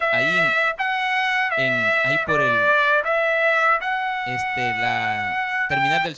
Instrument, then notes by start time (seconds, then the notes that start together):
trumpet
0.00 E5
0.78 F#5
1.50 E5
2.27 D5
3.04 E5
3.80 F#5
5.70 G5